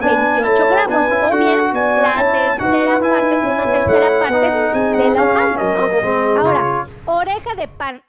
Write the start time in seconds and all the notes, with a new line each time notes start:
0.00 B3 D4 B4 G#5
0.42 A3 E4 C#5 A5
0.86 B3 D4 B4 G#5
1.09 C#4 E4
1.29 D4 F#4 A4 F#5
1.72 B3 D5 G#5
2.14 C#4 E4 C#5 A5
2.58 D#4 F#4 B4 F#5
2.99 E4 G#5
3.19 D#4
3.42 C#4 C#5
3.65 B3
3.87 A3 F#5
4.28 B3 D#4 B4
4.51 A4
4.72 C4 G#4 G#5
4.93 F#5
5.16 C#4 F5
5.56 F#3 A#4 D#5
5.78 C4
5.91 A#3
6.00 G#3 C4 G#4
6.42 C#3 F4 C#5